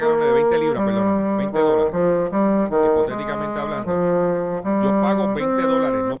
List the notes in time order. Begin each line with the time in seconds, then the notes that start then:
0.00 A#3
0.76 G3
1.52 D#3
1.92 F3
2.31 G3
2.69 D#3
3.08 G#3
3.85 F3
4.63 G3
5.37 C4